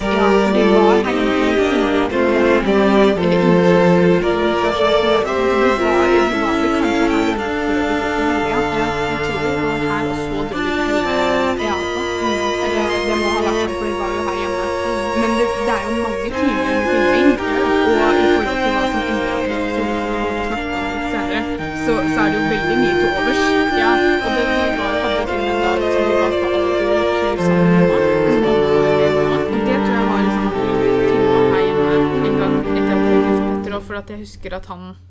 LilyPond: <<
  \new Staff \with { instrumentName = "violin" } { \time 4/4 \tempo 4 = 57 d''4 dis''4 c''8 d''8 c''4 | d''4 e''4. f''16 g''16 f''4~ | f''2 a''4 b''4~ | b''16 c'''8 b''16 ais''2~ ais''8 gis''8~ |
gis''8 g''2 f''4.~ | f''8 g''2.~ g''8 | f''8 dis''8 d''4 c''4 d''4 | ais'4 a'2 g'4 | }
  \new Staff \with { instrumentName = "violin" } { \time 4/4 ais'8 a'8 g'4 f'8 g'8 a'4 | ais'8 d''8 c''8 ais'8 a'2~ | a'2 d''4 dis''4~ | dis''4 cis''2~ cis''8 c''8~ |
c''8 ais'4 c''2 ais'8~ | ais'2. dis''8 d''8 | c''4. ais'8 a'2~ | a'8 g'4. fis'4 d'4 | }
  \new Staff \with { instrumentName = "viola" } { \time 4/4 g'8 f'8 dis'8 d'8 c'4 f'4~ | f'8 a'8 g'8 f'8 e'4 d'4~ | d'2 f'2~ | f'2~ f'8 ais'4 dis'8 |
f'8 g'8 f'8 dis'2 d'8~ | d'8 dis'4 f'8 g'8 f'8 dis'4 | f'2. fis'4 | d'4 dis'4 d'8 c'8 ais4 | }
  \new Staff \with { instrumentName = "cello" } { \time 4/4 g4 c'8 ais8 a8 g8 f4 | ais4 c'4 cis'4 d'4 | d2 d'8 c'8 ais4~ | ais8 a8 ais2~ ais8 c'8 |
d'8 dis'8 d'8 c'8 ais8 gis4 ais8~ | ais8 dis4. dis'8 d'8 c'8 ais8 | a4 ais4 f8 dis8 d4 | g4 c4 d4 g4 | }
>>